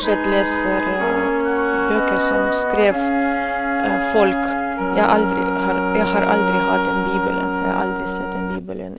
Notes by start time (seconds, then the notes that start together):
0.00 G#3 D#4 G#4 B4
0.96 A#3 C#4 C#5
1.43 F#4
1.92 B3 D#5
2.64 B3
2.87 C#4 G#4 F5
3.85 C#3
4.76 F#3 A#4 F#5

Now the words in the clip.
sett leser bøker som skrev folk jeg, aldri har, jeg har aldri hatt en Bibelen. Jeg har aldri sett en Bibelen